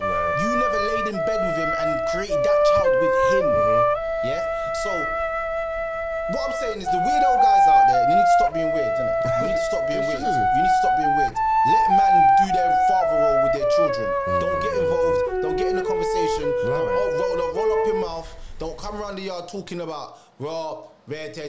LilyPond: \new Staff \with { instrumentName = "flute" } { \time 4/4 \tempo 4 = 106 d''2 e''2 | d''4 c''4 d''4 e''4~ | e''1 | fis''4 g''4 f''4 e''4~ |
e''2 fis''4. g''8 | a''4 g''4 fis''4 e''4 | d''8 cis''4. b'4 fis'4 | a'4 b'2 a'4 | }